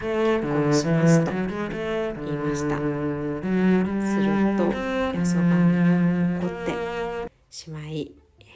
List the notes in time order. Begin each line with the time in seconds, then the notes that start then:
0.01 A3
0.43 D3
0.84 E3
1.30 F#3
1.49 G#3
1.72 A3
2.15 D3
3.42 F#3
3.85 G3
4.73 C4
5.14 F3
6.41 A#3